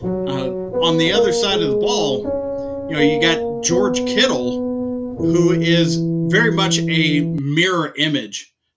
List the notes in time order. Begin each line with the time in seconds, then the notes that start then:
0.02 F#3
0.72 B3
1.14 A#3
1.49 G#3
2.24 C#4
2.96 A#3
3.69 B3
5.19 E3